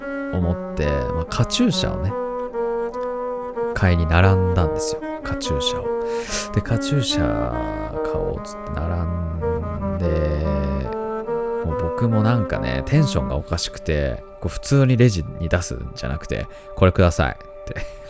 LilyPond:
\new Staff \with { instrumentName = "bassoon" } { \time 4/4 \tempo 4 = 144 cis'4 fis4 b4 gis4 | fis4 b4 ais4 b4~ | b8 ais8 gis4 ais4 dis4 | dis'8 cis'8 b4 ais4 gis4 |
cis'4 d'4 dis'4 dis4 | gis2~ gis8 ais8 gis8 g8 | f4 g4 a4 ais4 | b4 c'4 c4 g4 | }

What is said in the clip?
思って、まあ、カチューシャをね、買いに並んだんですよ。カチューシャを。で、カチューシャ買おうっつって並んで、もう僕もなんかね、テンションがおかしくて、こう普通にレジに出すんじゃなくて、これくださいって、